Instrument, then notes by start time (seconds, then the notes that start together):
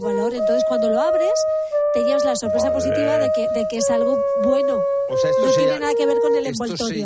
horn
0.00 A#4
0.36 D#5
1.71 D5
2.42 D#5
3.76 C#5
5.10 C5
5.79 A#4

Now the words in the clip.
valor. Entonces, cuando lo abres, te llevas la sorpresa positiva de que, de que es algo bueno. O sea, esto no se tiene llama- nada que ver con el Esto envoltorio.